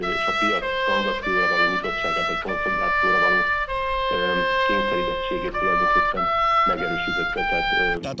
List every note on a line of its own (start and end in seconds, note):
0.02 0.61 E5
0.61 1.22 C5
1.22 1.82 D5
1.82 2.44 E5
2.47 3.67 D5
3.67 5.51 C5
5.53 6.14 D5
6.16 6.76 E5
6.76 7.36 F5
7.36 7.97 G5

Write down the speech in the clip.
és a piac tranzakcióra való nyitottságát, vagy konszolidációra való kényszerítettségét tulajdonképpen megerősítette. Tehát, tehát